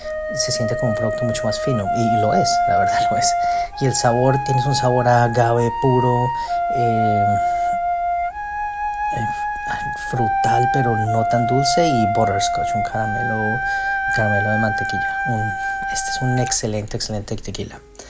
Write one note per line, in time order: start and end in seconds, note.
0.00 1.83 D#5
1.83 3.67 F5
3.71 5.55 G#5
5.55 6.46 A#5
6.46 8.30 F5
8.30 10.15 G#5
10.15 11.05 G5
11.05 12.89 F5
12.89 16.59 G5